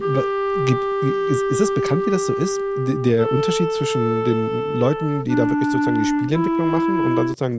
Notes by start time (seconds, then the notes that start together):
0.00 G4
3.15 A4
5.26 D4
6.30 E4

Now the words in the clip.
Ist, ist es bekannt, wie das so ist? Der Unterschied zwischen den Leuten, die da wirklich sozusagen die Spielentwicklung machen und dann sozusagen